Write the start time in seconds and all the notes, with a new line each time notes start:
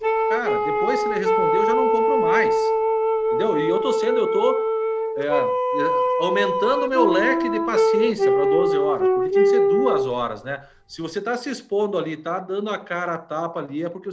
0.00 A4
0.42 G#4
1.22 A4
5.29 B4
6.91 E4
7.72 A4
8.16 G4
8.96 F#4
9.31 G4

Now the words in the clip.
cara, depois se ele responder, eu já não compro mais. Entendeu? E eu tô sendo, eu tô é, é aumentando o meu leque de paciência para 12 horas, porque tinha que ser duas horas, né? Se você está se expondo ali, está dando a cara a tapa ali, é porque